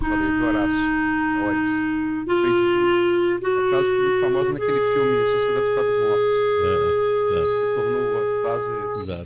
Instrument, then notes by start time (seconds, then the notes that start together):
clarinet
0.01 D#4
2.26 F4
3.40 F#4
4.56 G#4